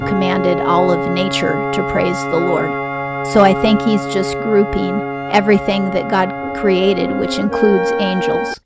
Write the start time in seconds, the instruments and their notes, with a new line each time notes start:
0.00 tuba C#3, trombone C#4, horn G#4, trumpet F5
6.43 tuba C#4
6.95 tuba C4
7.48 tuba A#3, horn A#4, trumpet G5